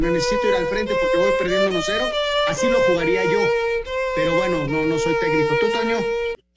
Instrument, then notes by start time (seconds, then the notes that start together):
violin
0.02 B4
0.85 C5
1.48 D5
1.70 D#5
2.12 D5
2.56 C5
2.97 A#4
3.85 C5
4.67 A#4